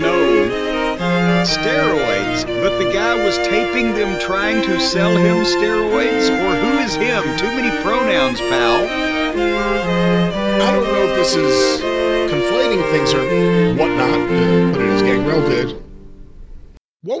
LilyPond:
<<
  \new Staff \with { instrumentName = "violin" } { \time 4/4 \tempo 4 = 122 cis''4 dis''4 f''4 g''4 | f''4 d''4 f''2 | g''2 a''2 | f''2 g''2~ |
g''8 gis''8 ais''8 gis''8 g''4 f''4 | dis''4 d''4 dis''4 c''4 | dis''4 d''4 c''2 | ais'4 a'4 g'4 f'4 | }
  \new Staff \with { instrumentName = "violin" } { \time 4/4 gis'4. ais'8 c''8 d''8 dis''4 | d''8 dis''8 d''2.~ | d''4 c''2. | a'4 ais'2. |
c''4 d''4 dis''4 c''4~ | c''4 b'4 c''4 g'4 | c''4 ais'2 a'4 | f'2 d'2 | }
  \new Staff \with { instrumentName = "viola" } { \time 4/4 f'4 dis'4 gis'4 ais'4~ | ais'8 dis'8 f'2.~ | f'4 e'4 f'2 | c'4 d'4 dis'2~ |
dis'4 f'4 dis'4 f'8 g'8 | gis'4 g'2 dis'4 | f'2 g'4 f'8 dis'8 | d'4 c'4 ais4 a4 | }
  \new Staff \with { instrumentName = "cello" } { \time 4/4 cis'4 c'4 f4 dis4 | ais,2 ais2~ | ais4 c'4 f4 f'4 | dis'4 ais4 dis4 dis'8 d'8 |
c'4 ais4 c'8 ais8 gis4 | f4 g4 c'4. ais8 | a4 ais4 dis4 f4 | ais,4 f4 g4 d4 | }
>>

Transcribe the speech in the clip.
know steroids, but the guy was taping them trying to sell him steroids? Or who is him? Too many pronouns, pal. I don't know if this is conflating things or whatnot, to put it as Gangrel did. What